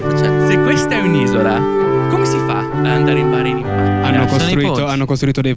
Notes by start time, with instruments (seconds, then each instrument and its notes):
0.00 double bass D3, clarinet D4, viola F#4, trumpet D5
0.91 double bass G3, viola G4, trumpet B4
1.37 trumpet A4
1.82 double bass C3, clarinet E4
2.72 double bass D3, clarinet D4, viola F#4
3.17 clarinet C4
3.62 double bass G2, clarinet B3, viola D4, trumpet G4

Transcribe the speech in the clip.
facendo? se questa è un'isola, come si fa ad andare in Bahrain in macchina? Hanno costruito, hanno costruito dei